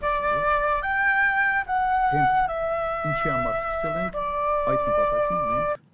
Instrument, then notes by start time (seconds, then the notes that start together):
flute
0.01 D5
0.82 G5
1.66 F#5
2.47 E5
4.12 D5